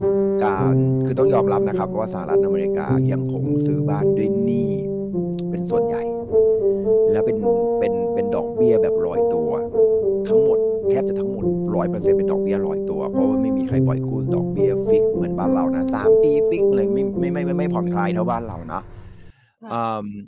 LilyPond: \new Staff \with { instrumentName = "tuba" } { \time 4/4 \tempo 4 = 105 g4 c4 g4 fis4 | g4 c4 d4 g4~ | g4 f4 ais4 a8 g8 | a4 ais2 a4 |
ais4 a8 g8 a4 g4 | f4 g2 c'4 | c4 f8 g8 a8 f8 c'4 | a4 g4 f2 | }